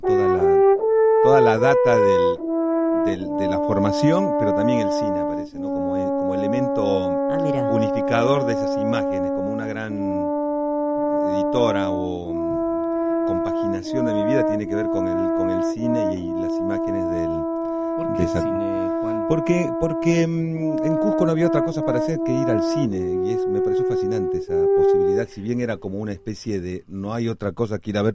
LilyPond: \new Staff \with { instrumentName = "horn" } { \time 4/4 \tempo 4 = 76 fis'8 g'8 a'4 b'4 e'4 | d'2. cis'4~ | cis'1~ | cis'8 d'2. e'8~ |
e'4. dis'4 e'4. | dis'8 e'2.~ e'8~ | e'2 dis'4 e'8 dis'8 | e'4 fis'2 g'4 | }